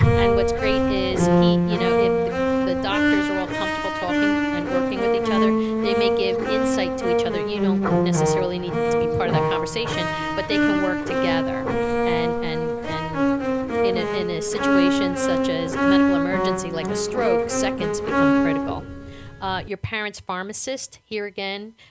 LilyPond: \new Staff \with { instrumentName = "double bass" } { \time 4/4 \tempo 4 = 103 ais4 c'4 f4 ais4 | c'4 d'4 dis'4 d'4 | c'8 ais8 a4 ais4 c'4 | ais8 gis8 g8 f8 dis4 ais4 |
dis4 dis'4 d'4 c'4 | ais2 dis'8 cis'8 c'8 ais8 | gis4 cis'4 c'4 cis'4 | fis4 gis8 ais8 c'8 gis8 cis'4 | }